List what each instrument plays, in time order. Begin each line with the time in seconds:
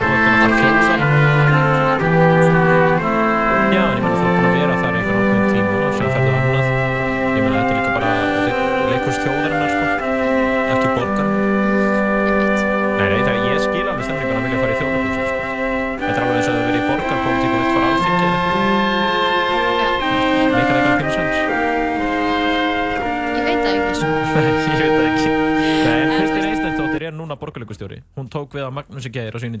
0.00 double bass A3, cello E4, oboe A4, trumpet C5
0.49 oboe G4
0.98 double bass D3, cello D4, oboe F4, trumpet B4
1.50 cello C4, trumpet A4
1.99 double bass E3, cello B3, trumpet G4, oboe G4
2.51 oboe F#4
2.98 double bass A3, cello C4, oboe E4, trumpet C5
3.52 double bass G3
4.01 double bass F3, oboe A4, trumpet D5
4.99 double bass G3, cello B3, oboe G4
6.00 double bass C3, cello C4, trumpet E5
7.00 double bass C4
7.52 trumpet F5
7.99 double bass B3, cello D4, trumpet G5
8.50 cello C4
8.99 cello D4
9.51 trumpet F5
9.99 cello C4, double bass C4, trumpet E5
11.00 double bass G3, cello B3, trumpet D5
13.98 cello C4, double bass C4, trumpet E5
15.98 double bass B3, cello D4, trumpet G5
16.99 double bass C4, cello E4, oboe C5
17.99 double bass F3, cello F4, trumpet A5
18.51 double bass G3
19.01 double bass G#3
19.52 double bass A#3
19.99 double bass C4, cello D#4, trumpet G5
20.49 cello D4, trumpet F5
20.99 cello D#4, oboe G4, trumpet D#5
21.49 double bass A#3, trumpet F5
21.97 double bass G#3, oboe C5
23.00 double bass A#3, cello D4, oboe A#4
24.00 double bass D#3, cello D#4, trumpet G5